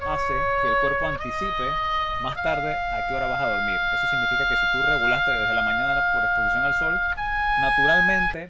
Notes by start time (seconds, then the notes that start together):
0.00 C#5
1.19 D#5
2.35 F5
7.16 G#5